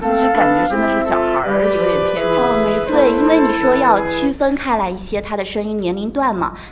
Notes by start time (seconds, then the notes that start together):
0.00 A3 C4 A4 F5
0.32 B3 D4
0.69 C4 E4 G4
0.75 E5
1.04 F4 A4
1.43 G3 G4 B4 D5
1.78 F3
2.16 E3 G#4 E5
2.85 A3 E4 C5
3.25 A4
3.60 E3 B4
3.95 G#4